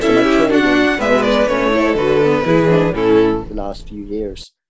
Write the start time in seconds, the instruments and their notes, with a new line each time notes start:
0.00 cello C#4, viola E4, violin A4 E5
0.23 violin G4
0.48 viola D4, cello D4, violin F#4 F#5
0.97 cello G#3, viola B3, violin B4 E5
1.22 violin D5
1.46 cello A3, viola C#4, violin C#5
1.73 viola E4, violin A4
1.95 cello D3, viola F#4, violin B4
2.24 viola B3
2.44 cello E3, viola E4, violin G#4
2.68 viola D4
2.91 cello A2, viola C#4, violin E4 A4